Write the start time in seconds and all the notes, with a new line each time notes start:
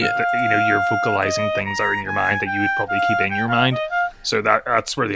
0.00 F5
1.21 D#5
1.64 A#5
2.05 G#5
2.45 G5
2.87 F5
3.28 G5
3.47 F5
3.71 D#5
3.89 F5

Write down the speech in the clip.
Yeah. that you know you're vocalizing things that are in your mind that you would probably keep in your mind. So that that's where the